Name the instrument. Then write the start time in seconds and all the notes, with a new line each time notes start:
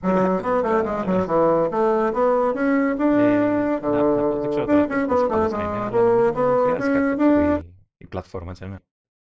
bassoon
0.02 F#3
0.42 B3
0.62 A3
0.84 G#3
1.05 F#3
1.27 E3
1.70 A3
2.13 B3
2.54 C#4
2.98 D4
3.81 D3
4.66 D4
4.88 C#4
5.07 B3
5.28 A3
5.50 G#3
5.91 A#3
6.33 B3
6.78 C#4
7.17 D4